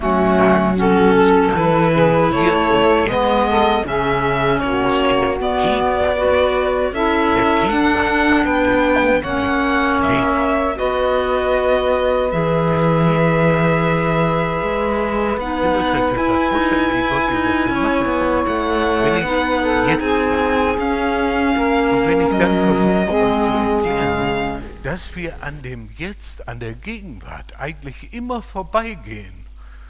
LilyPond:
<<
  \new Staff \with { instrumentName = "violin" } { \time 4/4 \tempo 4 = 78 fis'4 a'4 b'4 cis''4 | dis''4 e''4 cis''4 d''4~ | d''4 e''4 fis''4 g''4 | fis''4 e''4 dis''2 |
e''1 | fis''4 gis''2. | fis''2 gis''4 f''4~ | f''4 dis''2 f''4 | }
  \new Staff \with { instrumentName = "saxophone" } { \time 4/4 cis'4 fis'8 a'4 gis'8 a'4 | b'8 a'8 gis'4 fis'2 | b'4 a'2 b'4 | cis''2 b'2~ |
b'1~ | b'2. cis''4~ | cis''4 b'8 a'8 gis'2 | ais'2 gis'2 | }
  \new Staff \with { instrumentName = "clarinet" } { \time 4/4 a4 cis'4 e'2 | b4 cis'2 b4 | fis'4 e'4 d'2 | cis'2 fis'2 |
gis'1 | dis'4 e'2.~ | e'4 dis'2 cis'4~ | cis'2 c'4 gis4 | }
  \new Staff \with { instrumentName = "cello" } { \time 4/4 fis2 e4 a4 | gis4 cis4 ais4 b4~ | b4 cis'4 d'4 b4 | ais2 b2 |
e2. gis4 | b4 e'8 dis'8 e'8 dis'8 cis'8 b8 | a4 b4 c'4 cis'4 | ais4 fis4 gis4 cis4 | }
>>